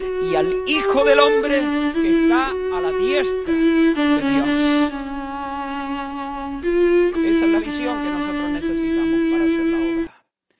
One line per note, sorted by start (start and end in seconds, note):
0.00 0.73 F#4
0.73 0.97 G4
0.99 1.45 A4
1.45 1.94 D4
1.94 2.43 E4
2.47 3.45 F#4
3.46 3.95 E4
3.95 4.19 D4
4.19 4.43 C#4
4.43 4.90 D4
4.90 6.62 C#4
6.62 7.12 F4
7.14 7.64 E4
7.64 8.61 D4
8.61 10.07 E4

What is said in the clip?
y al Hijo del Hombre que está a la diestra de Dios. Esa es la visión que nosotros necesitamos para hacer la obra.